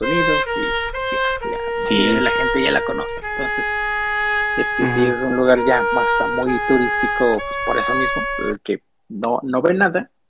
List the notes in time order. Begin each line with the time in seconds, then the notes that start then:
0.01 C5
0.46 A#4
0.93 C5
1.40 A#4
3.22 G#4
5.56 A#4
6.46 G#4
7.37 C#5